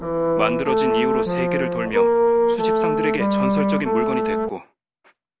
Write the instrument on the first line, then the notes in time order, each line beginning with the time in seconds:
bassoon
0.00 E3
0.64 A3
1.25 F3
1.92 A#3
2.57 A3
3.18 G3
3.83 A3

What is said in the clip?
만들어진 이후로 세계를 돌며 수집상들에게 전설적인 물건이 됐고